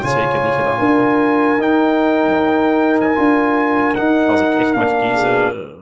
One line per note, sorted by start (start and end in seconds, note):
0.00 0.78 C#3
0.00 1.58 F4
0.00 0.78 C#5
0.00 1.61 G#5
0.78 1.57 D4
0.78 5.12 A#4
1.57 3.15 D#4
1.57 2.99 G5
3.00 3.95 G#5
3.15 3.96 D4
3.15 3.94 F4
3.95 4.74 D#4
3.95 4.73 F#5
4.73 5.53 A#3
4.73 5.53 D4
4.73 5.52 F5
5.13 5.53 G#4